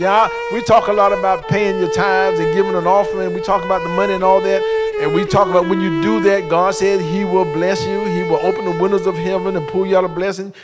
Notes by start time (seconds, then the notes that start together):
0.00 A#4
0.71 B4
1.41 A4
3.50 B4
4.22 A4
4.93 G#4
5.27 F#4
5.62 E4
6.34 A4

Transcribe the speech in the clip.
Yeah, we talk a lot about paying your tithes and giving an offering. We talk about the money and all that. And we talk about when you do that, God says He will bless you. He will open the windows of heaven and pull you out a blessing.